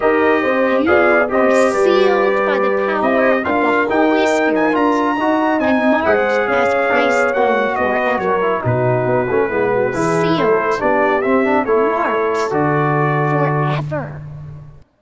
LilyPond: <<
  \new Staff \with { instrumentName = "trumpet" } { \time 4/4 \tempo 4 = 139 dis''2 f''4 dis''4 | d''2. dis''4 | f''4 g''4. gis''8 ais''4~ | ais''4 gis''4 fis''4 f''4~ |
f''4 fis''4 dis''4 cis''4 | b'1 | c''4 d''4 e''4 cis''4~ | cis''4 d''2. | }
  \new Staff \with { instrumentName = "horn" } { \time 4/4 ais'4 c''4 d''4 c''4 | b'2. c''4 | ais'1 | dis''2 c''4 cis''4~ |
cis''2 b'4 ais'4 | fis'2 e'8 fis'8 gis'4 | a'4 g'2 a'4~ | a'1 | }
  \new Staff \with { instrumentName = "trombone" } { \time 4/4 g'2 gis'4 g'4~ | g'1 | f'4 dis'2 f'4 | fis'4 dis'4 gis'2~ |
gis'4 fis'2~ fis'8 e'8 | dis'4. cis'8 b4 e'4~ | e'4 d'4 c'8 d'8 e'4~ | e'4 fis'2. | }
  \new Staff \with { instrumentName = "tuba" } { \time 4/4 dis'4 c'4 b4 c'4 | g2. c'4 | d'4 dis'2 d'4 | dis'4 c'4 gis4 cis'4 |
b4 ais4 b4 fis4 | b,4 b8 a8 gis4 e4 | a4 b4 c'4 a4~ | a4 d2. | }
>>